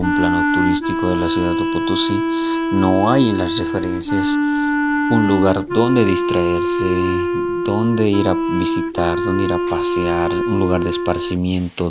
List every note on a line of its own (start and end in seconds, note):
0.01 0.80 D4
0.80 4.04 E4
4.04 5.66 D4
5.67 8.09 F4
8.09 8.90 E4
8.93 11.36 F4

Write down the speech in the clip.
un plano turístico de la ciudad de Potosí, no hay en las referencias un lugar donde distraerse, donde ir a visitar, donde ir a pasear, un lugar de esparcimiento